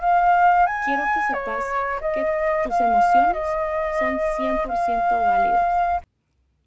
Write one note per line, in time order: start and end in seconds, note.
0.00 0.66 F5
0.66 1.33 G#5
1.33 1.99 C#5
2.00 2.67 D#5
2.69 3.33 F5
3.33 4.66 D#5
4.68 6.01 F5